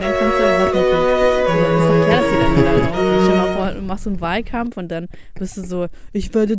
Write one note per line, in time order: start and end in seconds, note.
0.00 0.73 A#3
0.00 1.48 F#4
0.00 0.72 C#5
0.00 0.72 E5
0.72 1.46 B3
0.72 2.19 B4
0.72 1.45 D#5
1.45 2.19 E3
1.45 2.19 G#4
1.45 2.92 C#5
2.19 2.92 C#3
2.19 2.92 E4
2.19 2.55 A#4
2.55 2.91 G#4
2.91 3.67 F#3
2.91 3.66 F#4
2.91 3.64 A#4
2.91 3.66 D#5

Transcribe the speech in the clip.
dann kommt so, warte mal kurz. So, ist doch klar, dass sie dann wieder raus ist. Stell mal vor, du machst so einen Wahlkampf und dann bist du so, ich werde